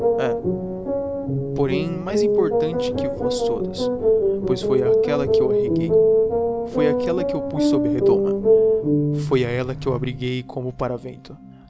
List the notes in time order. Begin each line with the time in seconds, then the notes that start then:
0.00 A#3
0.44 F#3
0.85 C#4
1.27 C#3
1.68 F#3
2.08 G#3
2.50 A#3
2.72 B3
2.94 C#4
3.20 B3
3.38 A#3
3.58 F#3
3.78 B3
4.01 A3
4.20 G3
4.42 F#3
4.61 G#3
4.83 A3
5.03 B3
5.26 A3
5.44 G#3
5.67 E3
5.88 A3
6.30 A#3
6.74 B3
7.16 C#4
7.55 D4
8.00 G3
8.43 A3
8.82 D3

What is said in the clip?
É. Porém, mais importante que vós todas, pois foi aquela que eu arreguei. Foi aquela que eu pus sob a redoma. Foi a ela que eu abriguei como paravento.